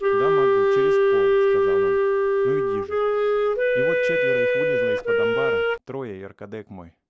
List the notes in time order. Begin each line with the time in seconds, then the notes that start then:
0.00 G4
2.88 G#4
3.56 B4
5.04 A#4